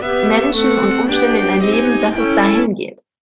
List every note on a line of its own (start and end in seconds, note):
0.00 0.52 B3
0.00 0.55 B3
0.00 0.53 G4
0.00 0.54 E5
0.52 1.06 A3
0.52 1.07 C4
0.52 1.07 A4
0.52 1.08 F#5
1.07 1.58 B3
1.07 1.60 D4
1.07 2.13 G4
1.07 1.60 G5
1.58 2.11 C4
1.58 2.14 D#4
1.58 1.72 D#5
1.72 2.11 G#5
2.11 2.67 E4
2.11 2.67 A4
2.11 2.38 G5
2.17 2.67 C#4
2.39 2.65 A5